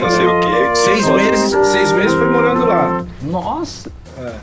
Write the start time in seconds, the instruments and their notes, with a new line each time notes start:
0.00 tuba F3, trombone F4, horn A4, trumpet D5
0.24 trumpet D#5
0.51 tuba A#3, horn A#4, trumpet D5
0.97 trombone D#4, horn G4, trumpet C5
1.04 tuba C4
1.51 tuba G3, trombone D4, trumpet A#4
2.03 tuba E3, trombone C4
2.51 tuba F3, horn F4, trumpet A4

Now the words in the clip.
não sei o quê. Que Seis foda. meses, seis meses foi morando lá. Nossa!